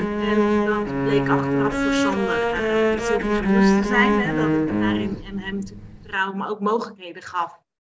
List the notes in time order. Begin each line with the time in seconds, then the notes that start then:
0.00 G#3
0.86 C#3
1.71 C#4
2.13 A#3
2.57 A3
2.98 A#3
3.22 G#3
3.43 G3
3.83 G#3
4.24 D#3
4.70 G#2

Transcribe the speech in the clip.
En dat bleek achteraf voor Sander uh, iets heel bijzonders te zijn. Hè? Dat ik daarin en hem natuurlijk vertrouwen, maar ook mogelijkheden gaf.